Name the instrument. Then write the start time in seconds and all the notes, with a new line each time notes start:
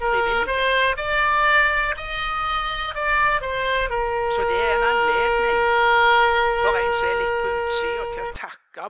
oboe
0.00 A#4
0.46 C5
0.97 D5
1.96 D#5
2.94 D5
3.41 C5
3.89 A#4